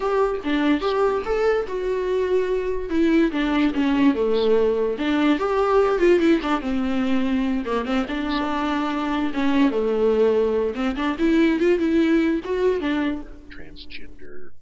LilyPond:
\new Staff \with { instrumentName = "viola" } { \time 4/4 \tempo 4 = 145 g'4 d'4 g'4 a'4 | fis'2. e'4 | d'4 cis'4 a2 | d'4 g'4. f'8 e'8 d'8 |
c'2~ c'8 ais8 c'8 d'8~ | d'2~ d'8 cis'4 a8~ | a2 c'8 d'8 e'4 | f'8 e'4. fis'4 d'4 | }